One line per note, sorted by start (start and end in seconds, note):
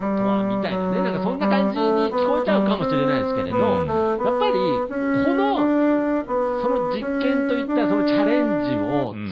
0.00 0.69 G3
0.69 1.39 F#3
1.39 1.74 G3
1.74 2.09 A3
2.10 2.45 B3
2.46 2.78 G3
2.78 3.48 C4
3.50 3.85 B3
3.87 4.17 A3
4.17 4.87 B3
4.89 5.54 C#4
5.54 6.24 D4
6.27 6.96 B3
7.01 7.67 C#4
7.67 9.06 D4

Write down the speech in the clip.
とはみたいなね、なんかそんな感じに聞こえちゃうかもしれないですけれど、うん。やっぱり、この、その実験といったそのチャレンジを